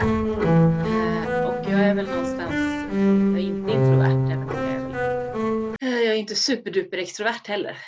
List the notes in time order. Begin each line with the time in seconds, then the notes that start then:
0.00 A3
0.44 E3
0.83 A3
1.24 B3
1.64 G3
2.05 C4
2.49 D4
2.88 G3
3.68 C3
4.53 C4
4.92 B3
5.33 A3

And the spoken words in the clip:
Mm. Eh, och jag är väl någonstans, jag är inte introvert även om jag är väl, eh, jag är inte superduper extrovert heller.